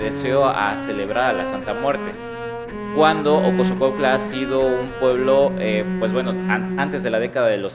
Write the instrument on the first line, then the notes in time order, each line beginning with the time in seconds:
cello
0.00 C#3
0.54 C#4
1.10 C4
1.62 A#3
1.91 G#3
2.14 A#3
2.71 G#3
3.24 F#3
3.77 G#3
4.32 C#4
4.62 B3
4.87 A#3
5.15 G#3
5.41 F#3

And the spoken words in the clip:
deseo a celebrar a la Santa Muerte cuando Ocosocuautla ha sido un pueblo, eh, pues bueno, antes de la década de los